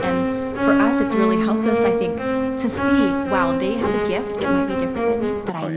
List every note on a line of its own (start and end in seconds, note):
0.00 0.55 C4
0.55 1.10 C#4
1.10 1.63 A3
1.63 2.18 A#3
2.18 2.72 C4
2.77 3.26 C#4
3.26 3.81 C4
3.84 4.39 G#3
4.43 4.68 C#4
4.68 4.94 C4
4.94 5.20 A#3
5.20 5.47 G#3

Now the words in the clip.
And for us, it's really helped us, I think, to see wow, they have a gift. It might be different than me, but I Oh, yeah.